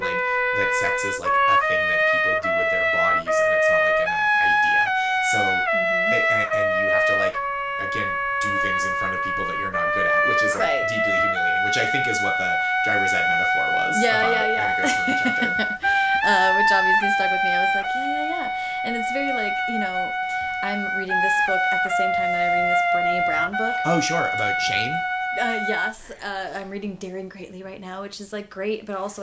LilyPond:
\new Staff \with { instrumentName = "trumpet" } { \time 4/4 \tempo 4 = 74 b'4. cis''8 dis''4 e''4 | dis''4 gis''4 fis''4 e''4 | dis''4 cis''2. | d''4 e''4 fis''2~ |
fis''2.~ fis''8 g''8 | a''4 g''4 fis''2~ | fis''2 gis''8 fis''8 f''4~ | f''4 fis''2. | }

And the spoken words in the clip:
like that sex is like a thing that people do with their bodies and it's not like an uh, idea so mm-hmm. a- a- and you have to like again do things in front of people that you're not good at which is like Right. deeply humiliating which i think is what the driver's ed metaphor was Yeah, about, yeah, yeah. It from the chapter uh, which obviously stuck with me. I was like, yeah, yeah, yeah. And it's very like, you know, I'm reading this book at the same time that I'm reading this Brene Brown book. oh sure about shame Uh, yes, uh, I'm reading Daring Greatly right now, which is like great, but also